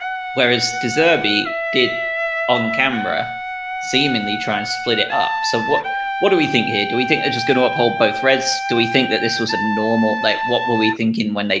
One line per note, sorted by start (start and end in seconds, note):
0.00 1.44 F#5
1.44 2.91 E5
2.92 5.09 F#5
5.09 5.82 A5
5.83 9.48 G5
9.48 10.94 A5